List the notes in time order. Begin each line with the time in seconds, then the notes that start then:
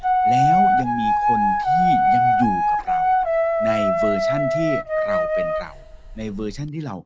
0.00 F#5
0.81 G#5
1.63 F#5
2.41 G#5
2.85 F#5
3.24 E5
4.84 D#5